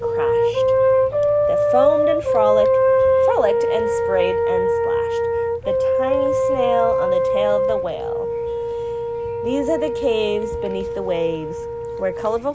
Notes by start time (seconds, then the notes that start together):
0.00 A#4
0.54 C5
1.12 D5
2.24 C5
3.34 A#4
5.63 C5
7.89 A#4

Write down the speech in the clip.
crashed, that foamed and frolic, frolicked and sprayed and splashed. The tiny snail on the tail of the whale. These are the caves beneath the waves, where colorful